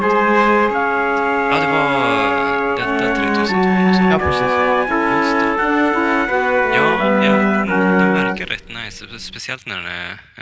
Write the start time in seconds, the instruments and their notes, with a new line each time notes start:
0.00 cello G#3, saxophone G#4, trumpet C5 G#5
0.68 cello C#4, trumpet C#5 F5
2.79 cello A3, saxophone C#4, trumpet F#5
3.15 cello G#3
3.47 cello F#3, saxophone F#4, trumpet A5
4.18 cello B3, trumpet D5 G#5
4.86 cello C#4, saxophone E4, trumpet A4
5.57 cello D4, saxophone D4, trumpet F#5
5.92 cello C#4, saxophone E4
6.27 cello B3, saxophone F#4, trumpet B4
6.63 cello A3
6.98 cello G3, saxophone B3, trumpet E5
7.66 cello F#3, saxophone C#4, trumpet A#4 F#5